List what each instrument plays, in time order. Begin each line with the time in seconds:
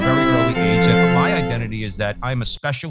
0.00 cello C3, viola C4, violin E4 E5
0.54 cello F3, violin A4 F5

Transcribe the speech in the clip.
very early age that my identity is that I'm a special